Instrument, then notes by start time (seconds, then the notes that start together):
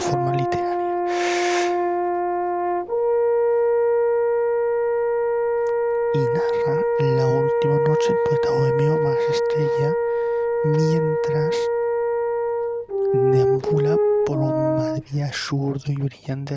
horn
0.00 F4
2.88 A#4
12.89 G4
13.62 G#4
14.30 D#4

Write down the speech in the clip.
forma literaria. Y narra la última noche el poeta bohemio más estrella mientras deambula por un Madrid absurdo y brillante